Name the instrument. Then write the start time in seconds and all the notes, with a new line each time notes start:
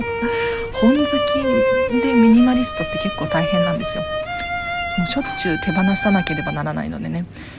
violin
0.00 A#4
0.73 C5
0.95 D5
1.42 C5
1.88 A#4
2.36 D#5
3.29 D5
3.79 D#5
4.25 F5
5.20 G5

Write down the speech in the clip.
本好きでミニマリストって結構大変なんですよ。もうしょっちゅう手放さなければならないのでね。